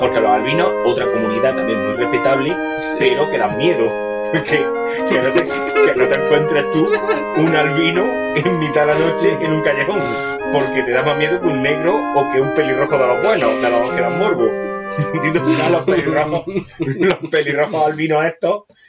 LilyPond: <<
  \new Staff \with { instrumentName = "trumpet" } { \time 4/4 \tempo 4 = 121 c''2 d''4 dis''4 | f''4 g''4 ais''4 gis''4~ | gis''4 g''8 f''8 dis''4 f''4 | dis''4 cis''4 c''4 f''4 |
dis''4 cis''2 c''4 | f''4 gis''4 g''4 gis''4~ | gis''4 g''4 f''4 dis''4 | f''4 d''2 c''4 | }
  \new Staff \with { instrumentName = "horn" } { \time 4/4 g'4 c''4 b'4 c''4 | ais'2. c''4~ | c''4 ais'4. gis'4. | ais'2 gis'2~ |
gis'4 ais'2 gis'4~ | gis'2 cis''4 dis''4 | f''4 dis''4 c''2~ | c''2 b'4 g'4 | }
  \new Staff \with { instrumentName = "trombone" } { \time 4/4 dis'2 g'2 | f'4 dis'2.~ | dis'4 cis'4 dis'4 cis'8 c'8 | ais2 dis'4 cis'4 |
dis'4 f'4 dis'2 | cis'4 dis'4 ais'4 gis'8 g'8 | f'4 g'4 gis'4 g'4 | gis'4 g'4. f'8 e'4 | }
  \new Staff \with { instrumentName = "tuba" } { \time 4/4 c'4 gis4 g4 c'4 | d'4 dis'4 g4 gis4~ | gis4 ais4 c'4 cis'4 | g2 gis4 cis'4 |
c'4 ais4 g4 gis4 | cis'4 c'4 ais4 c'4 | d'4 dis'4 gis8 ais8 c'4 | f4 g2 c4 | }
>>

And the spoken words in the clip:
Porque los albinos, otra comunidad también muy respetable, pero que dan miedo. Que, que, no te, que no te encuentres tú un albino en mitad de la noche en un callejón. Porque te da más miedo que un negro o que un pelirrojo de los buenos, de los que dan morbo. Benditos sean los pelirrojos, los pelirrojos albinos estos,